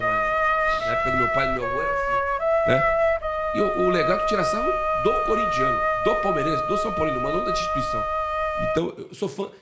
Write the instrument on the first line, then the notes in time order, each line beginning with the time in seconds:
flute
0.00 D#5
0.79 E5
1.60 C#5
2.39 E5
3.20 D#5